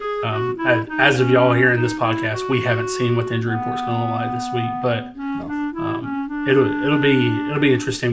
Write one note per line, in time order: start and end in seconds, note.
0.00 0.27 G#4
0.30 0.55 F#4
0.55 0.84 E4
0.86 1.14 D#4
1.14 1.71 C#4
1.73 1.99 D#4
1.99 2.28 E4
2.30 3.44 F#4
3.44 5.15 B3
5.15 5.43 C#4
5.45 5.72 D4
5.72 6.01 E4
6.01 6.27 C#4
6.27 7.98 D4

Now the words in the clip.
um, as, as of y'all hearing this podcast, we haven't seen what the injury report's going to look like this week, but No. um, it'll it'll be it'll be interesting.